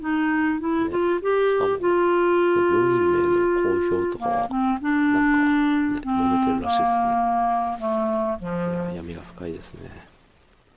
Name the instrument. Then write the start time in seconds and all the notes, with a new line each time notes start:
clarinet
0.00 D#4
0.59 E4
0.90 F4
1.21 G4
1.79 F4
4.18 A#3
4.48 C4
4.81 D4
6.02 C4
6.61 A#3
7.78 A3
8.38 F3